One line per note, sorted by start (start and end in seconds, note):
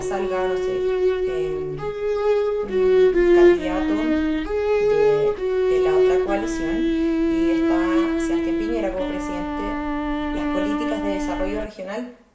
0.00 1.77 F#4
1.77 2.67 G#4
2.69 3.13 F#4
3.13 3.58 F4
3.58 4.45 D#4
4.45 5.34 G#4
5.37 6.27 F#4
6.27 8.96 E4
8.98 11.66 D4